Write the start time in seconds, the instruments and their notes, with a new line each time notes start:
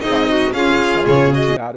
0.00 double bass C4, violin D#4 D#5, clarinet G#4
0.28 clarinet F#4
0.52 double bass C#4, clarinet F4, violin G#4 F5
1.06 double bass C#3, violin C#5
1.31 clarinet F#4, violin D#5